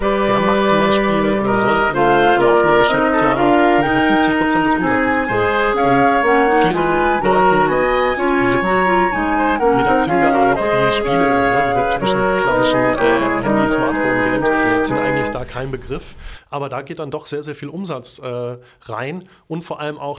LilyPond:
<<
  \new Staff \with { instrumentName = "flute" } { \time 4/4 \tempo 4 = 125 d''2. dis''4 | f''4 d''4 dis''4 f''4 | g''4 ais''4 gis''2 | f''4 fis''4 gis''4 ais''4 |
gis''2 ais''4 gis''4 | fis''4 f''4 dis''4 f''4~ | f''4 cis''4 dis''4 cis''4 | dis''8 cis''8 b'4 ais'4 b'4 | }
  \new Staff \with { instrumentName = "oboe" } { \time 4/4 b'2. ais'4 | c''4 ais'4. a'8 ais'4~ | ais'2 gis'4 c''4 | cis''2 b'4 ais'4 |
dis''4 cis''2~ cis''8 c''8 | ais'4 gis'8 ais'8 c''4 cis''4~ | cis''8 b'8 ais'4. gis'8 g'8 gis'8 | ais'4 gis'4 g'4 gis'4 | }
  \new Staff \with { instrumentName = "clarinet" } { \time 4/4 g'1 | f'2 dis'4 f'4 | dis'2. gis'4~ | gis'4 cis'8 dis'8 f'4 fis'4~ |
fis'4 f'4 fis'8 f'8 dis'4 | cis'8 dis'8 f'8 fis'8 gis'2~ | gis'4 fis'4 dis'4 e'4 | dis'1 | }
  \new Staff \with { instrumentName = "bassoon" } { \time 4/4 g1 | a4 ais4 c'4 d'4 | dis'2 c'4 gis4 | cis'4 ais4 gis4 fis4 |
b4 cis'4 fis4 gis4 | ais8 c'8 cis'4 gis4 cis'4 | cis4 fis4 b4 ais8 gis8 | g8 dis8 gis4 dis4 gis4 | }
>>